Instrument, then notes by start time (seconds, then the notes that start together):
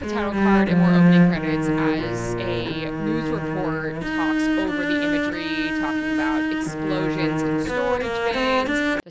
cello
0.02 G#3
0.32 G3
0.69 F3
1.33 D#3
1.98 A#2
2.68 D#3
4.01 D#4
4.68 D4
5.32 D#4
6.66 D#3
7.68 B3
8.01 A#3
8.34 C4
8.66 D4